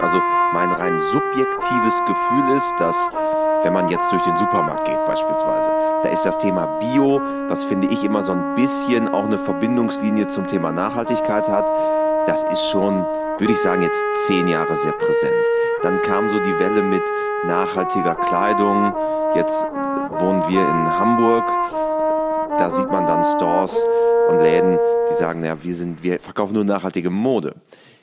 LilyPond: \new Staff \with { instrumentName = "trombone" } { \time 4/4 \tempo 4 = 76 f'4 g'4 f'2 | dis'4 f'4 dis'2~ | dis'4 cis'2.~ | cis'2 dis'2~ |
dis'4 gis'2 ais'4 | gis'2~ gis'8 fis'8 f'4 | dis'4 cis'8 dis'8 f'4. dis'8~ | dis'8 d'16 c'16 d'4 ais2 | }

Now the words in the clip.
Also mein rein subjektives Gefühl ist, dass wenn man jetzt durch den Supermarkt geht beispielsweise. Da ist das Thema Bio, was finde ich immer so ein bisschen auch eine Verbindungslinie zum Thema Nachhaltigkeit hat. Das ist schon, würde ich sagen, jetzt zehn Jahre sehr präsent. Dann kam so die Welle mit nachhaltiger Kleidung. Jetzt wohnen wir in Hamburg. Da sieht man dann Stores und Läden, die sagen, ja, wir sind, wir verkaufen nur nachhaltige Mode.